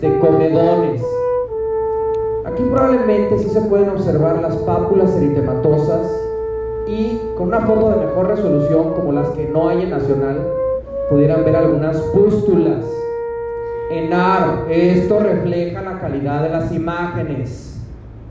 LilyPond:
\new Staff \with { instrumentName = "horn" } { \time 4/4 \tempo 4 = 122 g'4 a'4 b'4 a'4~ | a'4 b'2 a'8 g'8 | fis'8 gis'8 a'2.~ | a'2.~ a'8 b'8 |
cis''4 d''4 cis''8 b'8 ais'4 | gis'4 c''4 cis''4 c''4 | ais'4 gis'4 ais'2~ | ais'1 | }